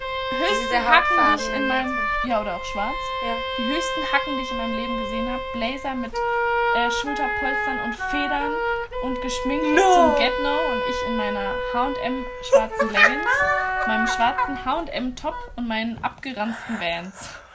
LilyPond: \new Staff \with { instrumentName = "oboe" } { \time 4/4 \tempo 4 = 130 c''2 d''4 c''4 | d''4 c''2.~ | c''1~ | c''4~ c''16 ais'2 gis'8.~ |
gis'4~ gis'16 fis'4 ais'4 b'8.~ | b'1~ | b'2.~ b'8 a'8 | gis'4 fis'2. | }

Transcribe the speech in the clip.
höchsten Diese Hacken, die ich in meinem. Ja, oder auch schwarz. Ja. Die höchsten Hacken, die ich in meinem Leben gesehen habe. Blazer mit äh, Schulterpolstern und Federn und geschminkt No. zum Get No. Und ich in meiner HM schwarzen Leggings, meinem schwarzen HM Top und meinen abgeranzten Vans.